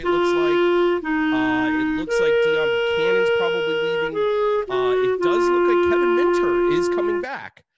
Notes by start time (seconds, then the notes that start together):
0.03 F4
1.01 D#4
2.06 A#4
4.12 G#4
4.67 F#4
5.17 F4